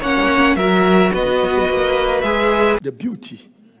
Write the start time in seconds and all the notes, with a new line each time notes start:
0.00 A#3 C#4 C#5 F#5
0.56 F#3 F#4 A#4 E5
1.13 B3 B4 D#5
1.69 A#3
2.21 G#3 G#4 E5